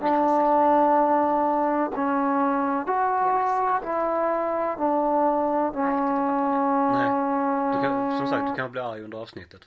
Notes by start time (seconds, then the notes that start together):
0.00 D4
1.95 C#4
2.86 F#4
3.82 E4
4.77 D4
5.73 C#4